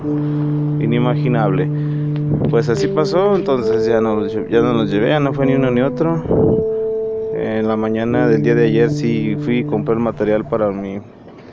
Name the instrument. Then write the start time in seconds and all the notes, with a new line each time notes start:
tuba
0.00 D3
2.73 G3
3.59 A3
4.52 D3
5.40 B3
6.27 A3
8.08 D3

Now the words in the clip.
inimaginable. Pues así pasó, entonces ya no, ya no los llevé, ya no fue ni uno ni otro. En la mañana del día de ayer sí fui y compré el material para mi,